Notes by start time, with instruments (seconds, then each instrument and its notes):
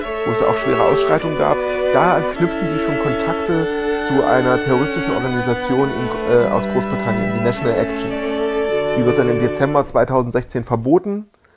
0.00 cello A3, viola A4, violin C#5 E5
0.60 viola G4
1.19 cello B3, viola F#4, violin B4 D5
2.32 cello C#4, viola E4, violin A4 E5
3.50 cello D4, viola D4, violin F#5
4.65 cello C#4
5.22 cello B3, violin B4
5.80 cello A3
6.39 cello G3, violin E5
7.53 cello A3, viola C#4, violin A4
8.10 violin D5
8.68 cello D3, viola F#4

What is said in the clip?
wo es auch schwere Ausschreitungen gab, da knüpfen die schon Kontakte zu einer terroristischen Organisation in, äh, aus Großbritannien, die National Action. Die wird dann im Dezember 2016 verboten